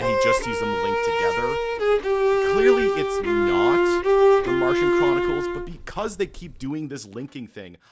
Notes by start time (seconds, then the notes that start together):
0.00 C5
0.42 A#4
1.79 G#4
2.03 G4
3.25 F4
4.03 G4
4.46 F4